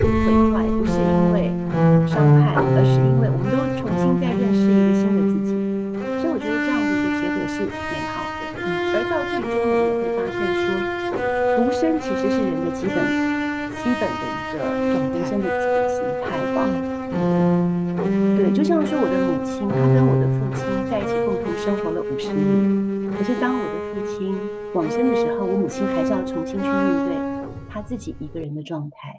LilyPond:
\new Staff \with { instrumentName = "double bass" } { \time 4/4 \tempo 4 = 70 a4 f4 e8 d8 c4 | c'8 f8 g2 c'8 d'8~ | d'4 dis'4 f'4 ais4 | f'4 b4 c'4 d'4 |
dis'4 c'4 b4 c'4 | f4 g4 c'4 c4 | c'8 ais8 gis4 g4 gis4~ | gis4 ais4 c'4 cis'4 | }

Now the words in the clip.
毁坏，不是因为。伤害，而是因为我们都重新再认识一个新的自己，所以我觉得这样的一个结果是美好的。嗯，而到最终，我们也会发现说，独身其实是人的基本、基本的一个状态，人生的基本形态吧。嗯嗯，对对，就像说我的母亲，她跟我的父亲在一起共同生活了五十年，可是当我的父亲往生的时候，我母亲还是要重新去面对她自己一个人的状态。